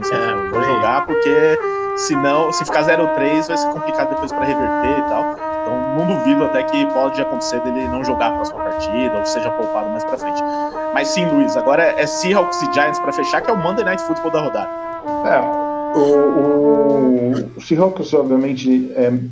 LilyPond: \new Staff \with { instrumentName = "trombone" } { \time 4/4 \tempo 4 = 112 g'4 f'4 ais'4 g'4 | f'4 dis'4. d'8 dis'4 | d'2 dis'2~ | dis'2. d'4 |
dis'2. d'4 | dis'2. f'4~ | f'4 e'2. | d'2 cis'4 a4 | }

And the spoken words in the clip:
Assim, é, vou jogar porque senão, se ficar 0-3 vai ser complicado depois para reverter e tal. Então não duvido até que pode acontecer dele não jogar a próxima partida ou seja poupado mais para frente. Mas sim, Luiz, agora é Seahawks e Giants para fechar, que é o Monday Night Football da rodada. É, o, o, o Seahawks, obviamente, é,